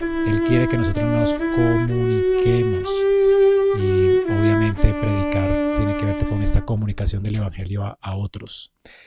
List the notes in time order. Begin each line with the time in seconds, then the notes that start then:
0.00 E4
0.94 D4
1.39 E4
1.89 F#4
2.84 G4
3.78 F#4
4.24 E4
4.77 D4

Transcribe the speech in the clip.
Él quiere que nosotros nos comuniquemos. Y obviamente predicar tiene que ver con esta comunicación del Evangelio a, otros.